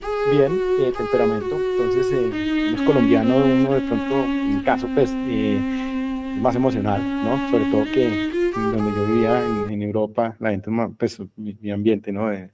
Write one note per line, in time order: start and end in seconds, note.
0.02 0.46 G#4
0.46 0.92 F#4
0.94 1.40 G#4
1.40 2.31 F#4
2.31 2.75 D#4
2.75 3.21 C#4
3.21 3.68 C4
3.70 4.63 C#4
4.63 6.94 C4
6.94 7.85 C#4
7.85 8.31 D#4
8.32 8.52 F4
8.52 8.75 G4
8.78 9.69 G#4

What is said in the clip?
bien, eh, temperamento. Entonces, eh, uno es colombiano, uno de pronto, en mi caso, pues, eh, es más emocional, ¿no? Sobre todo que donde yo vivía en, en Europa, la gente, pues, mi, ambiente, ¿no?